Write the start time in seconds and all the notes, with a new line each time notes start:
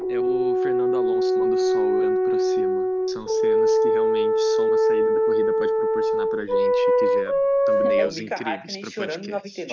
0.00 F#4
3.25 A4
6.48 B4
7.26 C#5